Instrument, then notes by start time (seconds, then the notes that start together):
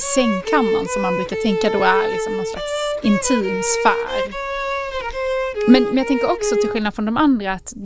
violin
0.00 C#5
0.45 A4
0.85 B4
1.30 A4
2.55 D5
3.03 C#5
3.22 B4
3.42 A#4
4.07 C5
4.31 C#5
4.91 C5
5.01 A#4
5.12 C5
5.54 G#4
5.99 A#4
6.38 G#4